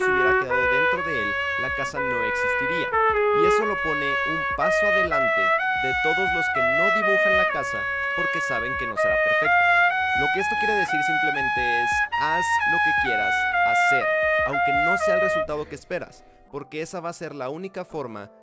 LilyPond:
\new Staff \with { instrumentName = "trumpet" } { \time 4/4 \tempo 4 = 124 fis'4 b'4 cis''2 | b'2 a'8 gis'4 cis''8~ | cis''4. dis''4 e''4 fis''8~ | fis''4. e''4 dis''4 cis''8~ |
cis''2~ cis''8 dis''4 f''8~ | f''8 fis''4 gis''4 fis''4 gis''8~ | gis''4 ais''4 gis''4 fis''4 | f''4 dis''4 f''4 dis''4 | }